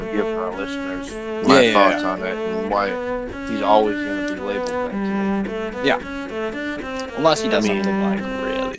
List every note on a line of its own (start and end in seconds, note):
0.00 0.52 A3
0.53 1.07 C#4
1.09 1.63 A3
1.64 2.17 D4
2.17 2.71 A3
2.72 3.27 B3
3.32 3.84 C#4
3.84 4.37 D4
4.37 4.90 B3
4.90 5.45 G3
5.46 5.72 A3
5.72 6.00 B3
6.02 6.29 C#4
6.29 6.53 A3
6.53 6.80 D4
6.82 7.08 C4
7.08 7.36 A#3
7.36 7.63 A3
7.63 8.17 G3
8.19 8.74 C4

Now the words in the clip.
of giving our listeners my Yeah, yeah, thoughts on it and why he's always going to be labeled that to me. Yeah. Unless he I does mean- something like really